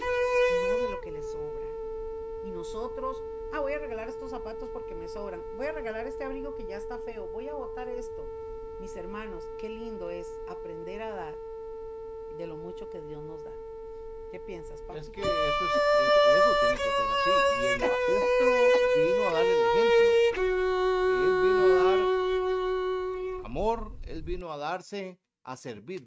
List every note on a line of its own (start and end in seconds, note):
0.00 1.00 B4
1.00 15.22 A4
15.22 16.75 D5
16.77 17.79 C#5
17.79 19.31 B4
19.31 20.33 A#4
20.36 23.41 F#4